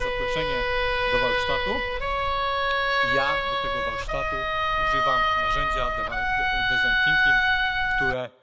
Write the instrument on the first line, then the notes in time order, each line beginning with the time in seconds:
oboe
0.00 B4
2.00 C#5
4.07 D#5
6.11 F#5